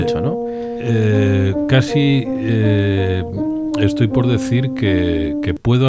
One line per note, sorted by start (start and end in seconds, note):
0.00 1.11 A#3
1.11 1.48 C4
1.52 1.88 D4
1.88 2.24 A#3
2.24 2.61 C4
2.62 2.96 D4
2.96 3.33 A#3
3.36 3.71 D#4
3.71 4.08 D4
4.10 4.84 C4
4.84 5.57 D4